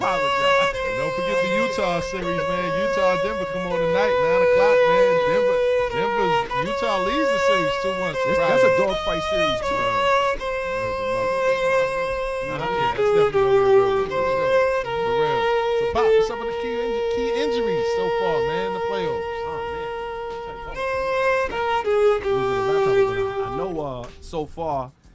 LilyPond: \new Staff \with { instrumentName = "violin" } { \time 4/4 \tempo 4 = 81 cis''4 c''2 cis''4~ | cis''4 b'2. | ais'8. b'16 cis''2 c''4 | dis''4 cis''4 c''2~ |
c''4 ais'8 gis'8 g'4 c''4 | ais'4. a'8 ais'2~ | ais'1 | c''4 ais'8 gis'8 g'2 | }